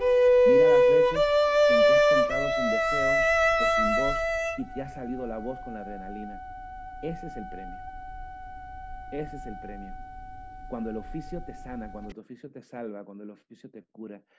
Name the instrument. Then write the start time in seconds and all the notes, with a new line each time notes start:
violin
0.00 B4
1.15 D5
2.29 E5
4.58 F#5